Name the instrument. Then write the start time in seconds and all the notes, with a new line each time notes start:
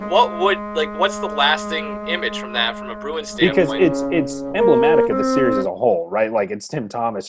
bassoon
0.00 G#3
3.41 C#3
4.56 A#3
5.08 C4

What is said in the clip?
What would like? What's the lasting image from that from a Bruins standpoint? because it's it's emblematic of the series as a whole right like it's tim thomas